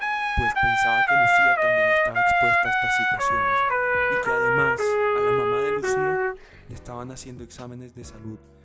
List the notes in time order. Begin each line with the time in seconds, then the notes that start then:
0.00 G#5
0.55 G5
1.07 F5
1.56 D#5
2.14 F5
2.65 F#5
3.18 C#5
3.70 B4
4.25 A#4
4.79 G#4
5.82 F#4